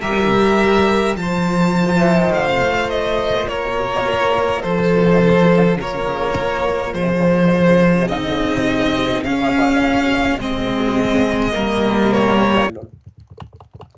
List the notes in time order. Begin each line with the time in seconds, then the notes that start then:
0.00 G3 G4 A#4 E5
1.15 F3 F4 C5 A5
2.30 A3 F5
2.89 D#5
3.47 A#3 A#4 C#5
4.62 F3 A4 C5
5.79 A#3 A#4 C#5
6.93 F3 G#4 C5
8.07 C4 D#4 D#5
9.23 C#4 F5
10.38 G#3 C4 D#5
11.51 G3 A#3 A#4
12.13 C#5